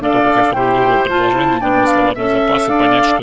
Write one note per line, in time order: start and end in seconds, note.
0.00 0.53 D4
0.00 0.55 A4
0.00 0.54 D5
0.00 0.52 F5
0.52 1.07 E4
0.52 1.09 G4
0.52 1.60 C5
0.52 1.05 G5
1.08 1.61 F4
1.08 1.32 F4
1.08 1.61 A5
1.32 1.59 E4
1.60 2.14 B3
1.60 2.13 D4
1.60 2.13 D5
1.60 1.86 G5
1.86 2.12 F5
2.15 2.67 C#4
2.15 3.20 A4
2.15 2.68 E5
2.15 2.67 E5
2.67 3.20 D4
2.67 3.20 D5
2.67 3.20 F5